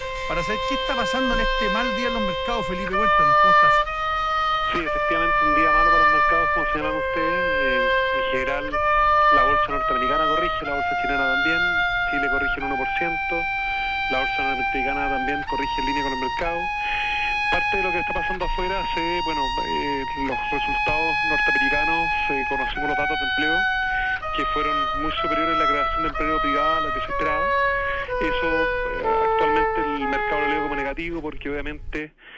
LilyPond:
\new Staff \with { instrumentName = "oboe" } { \time 4/4 \tempo 4 = 62 c''2. d''4 | dis''4 d''2 c''4~ | c''4 d''4 dis''4 f''4~ | f''4 g''2. |
ais''4 gis''2 ais''4~ | ais''4 gis''2~ gis''8 fis''8~ | fis''4 dis''4 e''4 dis''4 | cis''4 b'4 a'4 gis'4 | }